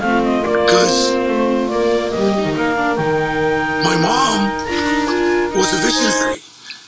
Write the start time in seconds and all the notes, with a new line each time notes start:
0.00 A3 C4 F4 F5
0.23 D#5
0.42 A#3 D5
0.85 C4 C5
1.28 A3
1.68 A#3 D5
2.10 G3 G4 D#5
2.37 D#4
2.44 D#3
2.55 A#3 A#4 F5
2.76 D4
2.95 D#3 D#4 G5
4.23 D#4
4.64 D4 F4 A#5
4.85 D#4
5.06 F4 G#5
5.50 D#4 G5
5.90 C5 G#5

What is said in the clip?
because my mom was a visionary,